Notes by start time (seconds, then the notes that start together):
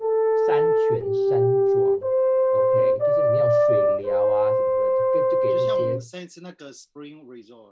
0.00 A4
1.00 G4
2.01 C5
3.00 D5
4.03 C5